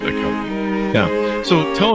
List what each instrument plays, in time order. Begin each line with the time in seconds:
0.00 cello G#3, viola C4, violin D#4 G#4
0.47 cello G3, viola D#4, violin A#4
0.95 cello G#3, violin G#4 C5
1.42 cello A#3, viola C#4, violin G4 C#5